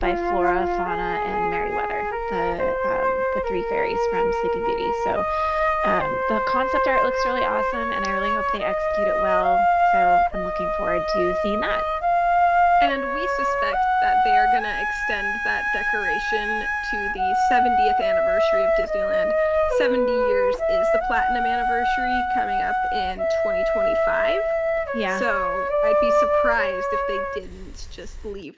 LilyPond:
\new Staff \with { instrumentName = "flute" } { \time 4/4 \tempo 4 = 70 f'4 gis'4. ais'8 c''4 | ais'2 dis''4 c''4~ | c''4 cis''4 dis''4 f''4 | dis''2 f''4 cis''4 |
fis''4 gis''2. | fis''4 e''4 dis''4 b'4 | e''8 fis''2~ fis''8 e''4~ | e''4 cis''4 d''4 cis''4 | }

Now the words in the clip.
by Flora, Fauna, and Merryweather, the um, the three fairies from Sleeping Beauty. So um, the concept art looks really awesome, and I really hope they execute it well. So I'm looking forward to seeing that. And we suspect that they are going to extend that decoration to the 70th anniversary of Disneyland. 70 years is the platinum anniversary coming up in 2025. Yeah. So I'd be surprised if they didn't just leave